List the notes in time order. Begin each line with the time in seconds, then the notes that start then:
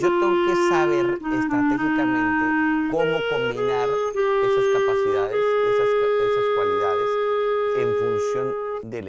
0.00 F4
1.20 D#4
1.48 D4
1.76 D#4
2.95 A#4
3.55 G#4
4.13 G4
5.29 G#4